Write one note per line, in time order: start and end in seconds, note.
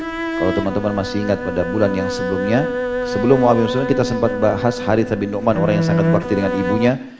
0.00 0.66 E4
0.66 5.49 B3
5.55 6.21 E3
6.21 6.90 B3